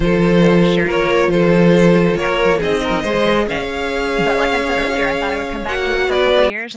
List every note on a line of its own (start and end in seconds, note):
0.00 0.84 F3
0.00 2.60 F4
0.00 0.85 A4
0.00 0.86 C5
0.85 1.27 A#3
0.85 1.29 A#4
0.85 1.30 C#5
1.27 2.14 F3
1.27 2.19 A4
1.27 2.16 C5
2.16 2.59 A#3
2.16 2.59 A#4
2.16 2.60 C#5
2.59 3.04 C4
2.59 3.05 D#4
2.59 2.80 G#4
2.59 3.48 D#5
2.83 3.02 A#4
3.02 3.46 G#3
3.02 5.66 G#4
3.02 3.45 C5
3.46 5.64 C#4
3.46 6.08 C#5
3.46 5.65 F5
5.64 6.08 A#3
5.64 6.50 F#4
5.64 6.11 F#5
6.08 6.50 B3
6.08 6.50 B4
6.08 6.50 D5